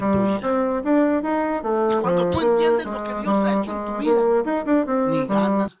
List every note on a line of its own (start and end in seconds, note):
0.00 0.39 G3
0.41 0.82 C4
0.84 1.22 D4
1.22 1.63 D#4
1.63 2.03 A3
2.03 2.39 F3
2.39 2.80 A#3
2.84 3.25 G#3
3.25 3.65 G3
3.65 4.03 G#3
4.03 4.44 A#3
4.44 4.65 D#4
4.65 4.86 D4
4.86 5.26 C4
5.28 5.68 G3